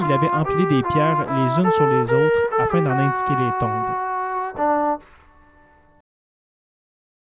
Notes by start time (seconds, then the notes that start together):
0.00 F4
0.45 G4
0.84 F4
1.26 E4
1.63 A4
2.07 A#4
2.51 A4
2.70 G4
2.88 F#4
4.57 D4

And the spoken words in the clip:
il avait empilé des pierres les unes sur les autres afin d'en indiquer les tombes.